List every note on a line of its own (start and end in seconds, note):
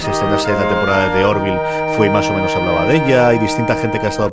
0.00 0.44 D#3
0.00 0.86 D#4
0.00 0.45 G4
0.00 0.43 D#5
0.43 0.87 G#3
0.43 0.87 C5
0.43 1.30 F5
0.87 1.31 A#3
0.87 1.31 D4
0.87 4.29 A#4
1.30 4.29 D#3
1.30 4.29 D#4
1.30 4.29 G5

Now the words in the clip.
se estrenase la temporada de Orville fue más o menos hablaba de ella, y distinta gente que ha estado